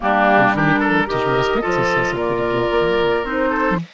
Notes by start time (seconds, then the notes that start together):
0.00 G3 A#3 D4 G4
0.54 D4 G4 A#4
0.79 A4
1.06 D#3 G4 A#4 D#5
1.61 F3 F4 A4
2.13 A#2 A#4 D5
2.70 A#3
3.23 C4 D#4 C5
3.50 A4